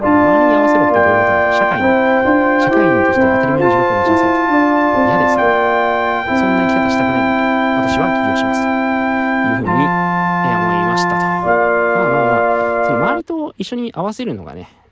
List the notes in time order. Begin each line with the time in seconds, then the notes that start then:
0.00 D4 F4 D5 A5
0.89 A#3 G5
1.79 C4 E4 C5
2.24 D4 F4
2.68 E4 G4
3.15 C4 E4
3.58 F4 A5
4.06 E4
4.48 D4 D5
4.95 C4
5.37 A#3 G5
6.26 C4 E4 C5
9.63 F3 F4 A5
11.42 A#3 D5 F5